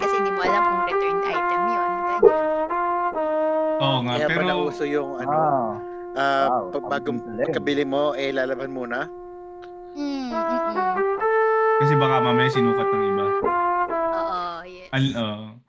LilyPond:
\new Staff \with { instrumentName = "trombone" } { \time 4/4 \tempo 4 = 134 g'4 f'4 g'4 f'4~ | f'4 dis'4 f'4 dis'4~ | dis'4 f'2.~ | f'1~ |
f'1~ | f'2. e'4 | fis'8 g'8 a'2. | g'2 f'4 e'4 | }